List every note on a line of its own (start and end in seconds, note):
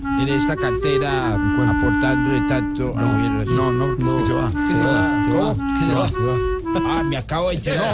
0.00 0.26 C#4
0.26 0.53 D4
0.54 0.79 F#4
0.79 1.05 G4
1.06 1.19 F#4
1.20 1.31 E4
1.31 2.91 D4
2.92 3.43 C#4
3.43 3.96 F#4
3.98 4.50 E4
4.50 5.54 D4
5.54 6.07 C#4
6.10 6.61 F#4
6.61 7.14 E4